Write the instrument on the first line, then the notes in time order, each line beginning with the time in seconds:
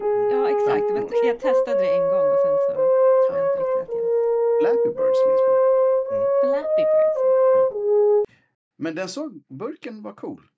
horn
0.00 G#4
1.11 A#4
1.42 C5
1.66 C#5
2.75 C5
3.30 C#5
3.57 C5
3.88 A#4
4.95 C5
6.05 C#5
6.61 D#5
7.15 C5
7.71 G#4